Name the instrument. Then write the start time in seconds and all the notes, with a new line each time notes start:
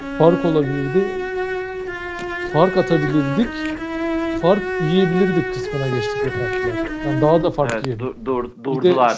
cello
0.00 C#4
0.62 F#4
1.87 F4
2.50 F#4
3.11 C#4
3.45 D#4
3.77 E4
4.40 F#4
5.64 G#4
6.28 F#4
6.70 E4
6.87 D#4